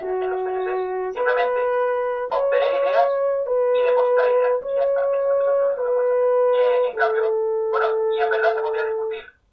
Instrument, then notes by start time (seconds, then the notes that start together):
horn
0.01 F#4
1.15 B4
2.31 C#5
3.46 B4
4.62 C#5
5.77 B4
6.93 A4